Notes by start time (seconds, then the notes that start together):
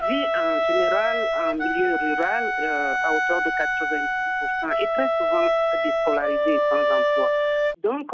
0.00 E5
1.58 F#5
4.67 E5
6.20 D5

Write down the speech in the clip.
vit en général en milieu rural euh, à hauteur de 90% et très souvent déscolarisée sans emploi. Donc,